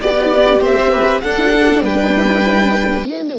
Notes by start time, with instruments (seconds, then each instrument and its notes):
0.00 cello B3, viola G4, violin D5
0.60 cello C4, violin C5 E5
0.91 violin B4
1.21 cello D4, viola D4, violin A4 F#5
1.82 cello G3, violin B4 G5